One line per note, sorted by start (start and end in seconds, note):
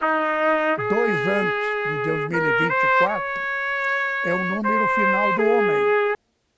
0.01 0.77 D#4
0.77 2.31 G#4
2.33 2.69 A#4
2.69 3.07 C5
3.08 4.62 C#5
4.64 5.38 C5
5.38 6.15 G#4